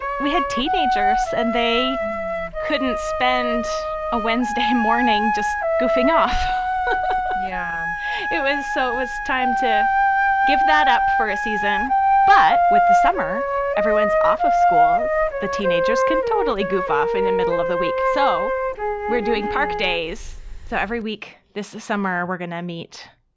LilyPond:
\new Staff \with { instrumentName = "flute" } { \time 4/4 \tempo 4 = 96 cis''4 fis''4 e''2 | dis''2. gis''4~ | gis''4 e''4 fis''2 | gis''2. g''4~ |
g''2 gis''4 g''4 | f''4 cis''4 dis''4 f''4 | dis''8 cis''8 c''4 ais'8 cis''8 ais'4 | c''2 gis'2 | }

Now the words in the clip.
we had teenagers and they couldn't spend a Wednesday morning just goofing off. Yeah. it was so it was time to give that up for a season. But with the summer, everyone's off of school. The teenagers can totally goof off in the middle of the week. So we're doing park Mhm. days. So every week this summer, we're going to meet,